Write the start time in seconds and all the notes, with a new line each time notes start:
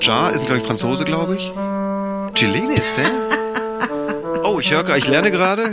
0.00 A2
0.79 F#3
1.54 G3
2.32 A3
3.87 D3
4.21 E3
4.63 F#3
5.01 D3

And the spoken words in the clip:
Jarre, ist ein, glaube ich, Franzose, glaube ich. Chilene ist der? Oh, ich höre, ich lerne gerade.